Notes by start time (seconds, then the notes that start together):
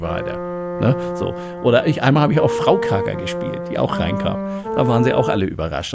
0.02 F3
2.33 A#3
3.11 F3
3.88 G3
4.62 A3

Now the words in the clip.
weiter. Ne? So. Oder ich, einmal habe ich auch Frau Kager gespielt, die auch reinkam. Da waren sie auch alle überrascht.